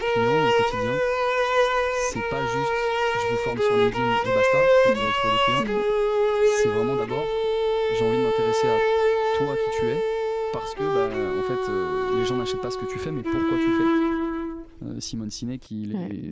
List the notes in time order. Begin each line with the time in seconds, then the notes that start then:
0.00 A#4
0.71 B4
2.15 A#4
3.56 G#4
3.93 A#4
4.24 C5
4.94 C#5
5.66 G#4
7.08 A4
10.75 G4
11.13 F#4
13.23 E4